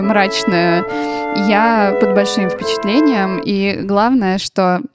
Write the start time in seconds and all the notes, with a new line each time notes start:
0.00 C#4 E4 A4 E5
0.87 D4 F5
1.72 G#3 B3 B4 E5
2.14 D5
2.60 A3 E4 A4 C5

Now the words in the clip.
мрачное. Я под большим впечатлением. И главное, что